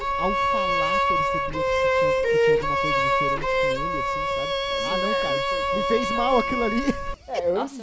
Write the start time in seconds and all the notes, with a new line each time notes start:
0.00 C#5
1.53 C5
2.24 A#4
2.62 C#5
3.42 C5
3.76 C#5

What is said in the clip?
ao falar percebia que, se tinha, que tinha alguma coisa diferente com ele, assim, sabe? É, ah, não, é, cara. Me fez mal aquilo ali. É, antes Nossa.